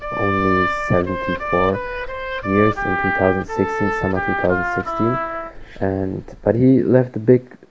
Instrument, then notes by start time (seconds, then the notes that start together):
oboe
0.00 D5
1.05 C5
1.39 D5
1.72 B4
2.07 C5
2.42 D5
2.75 G4
3.48 A4
4.14 G4
4.48 F4
4.84 E4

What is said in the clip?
only 74 years in 2016 summer 2016 and but he left a big